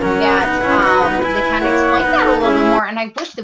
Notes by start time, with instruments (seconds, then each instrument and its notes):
0.00 double bass F#3, cello C#4, flute A#4, clarinet F#5
0.38 double bass B3, cello D#4, flute B4
0.61 double bass C#4, cello E4
0.82 double bass D#4, cello F#4
1.02 double bass B3, cello D#4
1.22 double bass E4, cello E4, clarinet G#5
1.60 double bass A#3, flute C#5, clarinet F#5
1.99 double bass B3, cello D#4, flute B4
2.22 flute A4
2.40 double bass C#4, cello E4, flute G#4, clarinet E5